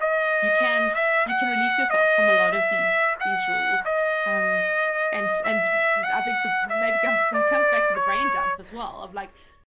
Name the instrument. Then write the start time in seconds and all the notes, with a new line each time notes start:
trumpet
0.00 D#5
0.94 E5
1.28 F#5
1.89 D#5
2.52 E5
3.20 F#5
3.84 D#5
5.43 E5
6.03 F#5
6.69 E5
7.33 D5
7.95 C#5